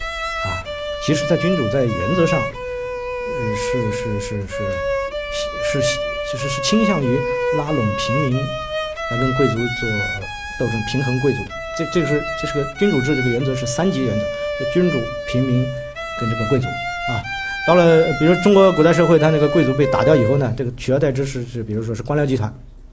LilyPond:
\new Staff \with { instrumentName = "violin" } { \time 4/4 \tempo 4 = 94 e''4 d''2 cis''4 | b'2. cis''4 | d''2 cis''4 b'4 | cis''4 dis''4 e''4 fis''4 |
gis''2 e''2 | fis''4 d''2.~ | d''4 e''4 f''4 g''4 | f''4 e''4 d''4 c''4 | }